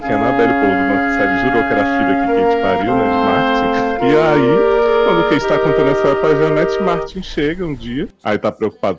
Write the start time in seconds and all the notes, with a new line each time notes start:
0.00 C#3 C#4 G#4 F5
1.70 C#4
2.26 A#3 A#4
2.84 A3 C4 C5
3.97 A#3 F4 A#4
4.24 D5
4.52 G4
4.83 G#4
5.37 D#3 G4 D#5